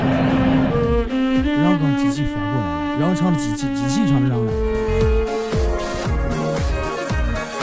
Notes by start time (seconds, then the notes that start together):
0.00 C4
0.70 A#3
1.09 C4
1.44 D4
1.78 C#4
2.15 D4
3.58 C#4
4.31 A3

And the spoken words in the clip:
人跟机器反过来了，人成了机器，机器成了人了。